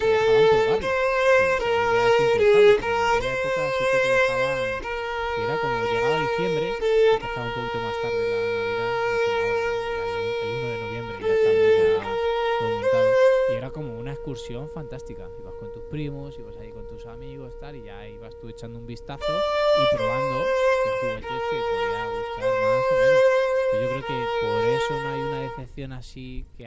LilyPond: \new Staff \with { instrumentName = "violin" } { \time 4/4 \tempo 4 = 75 a'4 c''4 ais'4 gis'8 ais'8 | c''2 ais'2~ | ais'8 a'8 ais'2.~ | ais'2 a'4 ais'4 |
c''4 ais'2.~ | ais'1 | d''4 c''4. ais'4. | c''2 ais'2 | }